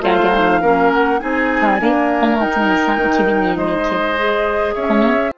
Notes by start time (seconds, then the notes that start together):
0.00 A3 F4 C5 F5
0.32 D#4
0.61 A#3 C#4 A#4
0.93 F#5
1.19 C4 D#4 G#4 G#5
1.78 A#3 D4 A#4
2.38 D#4 G5
2.96 D#3
3.56 G#3 C5 D#5
4.16 G#4
4.74 C#4 C#5 E5